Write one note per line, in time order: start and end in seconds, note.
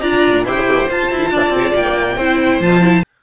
0.00 0.44 D4
0.00 0.45 F4
0.00 0.44 D5
0.00 0.43 A#5
0.44 0.87 E4
0.44 0.89 G4
0.44 1.30 C5
0.44 0.90 G5
0.89 2.18 F4
0.89 1.10 F4
0.89 1.75 A5
1.10 1.30 E4
1.30 1.49 D4
1.30 2.17 D5
1.49 1.71 C4
1.73 2.16 A#3
1.73 2.61 G5
2.16 2.59 C4
2.16 2.62 E4
2.16 3.03 C5
2.60 3.03 F3
2.60 2.81 F4
2.60 3.03 A5
2.81 3.03 E4